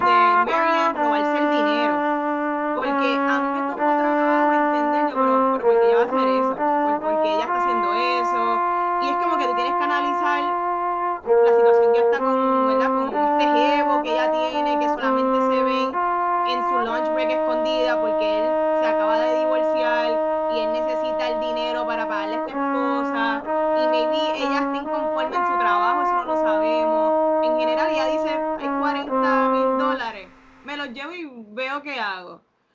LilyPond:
\new Staff \with { instrumentName = "trombone" } { \time 4/4 \tempo 4 = 64 f'8 e'8 d'2 cis'4 | d'4. c'8 ais8 c'8 d'8 dis'8 | f'1 | ais4 c'4 d'4 dis'8 d'8 |
c'4 f'4 dis'2~ | dis'1 | cis'4 dis'4 cis'8 dis'8 f'4 | dis'2~ dis'8 cis'8 c'4 | }